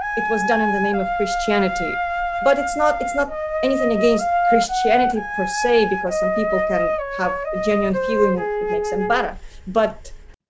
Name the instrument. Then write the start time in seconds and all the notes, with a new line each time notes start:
flute
0.00 G#5
0.93 F5
3.27 D#5
4.18 F5
4.67 F#5
5.15 G#5
6.08 D#5
6.98 C#5
7.44 D#5
7.93 C5
8.36 G#4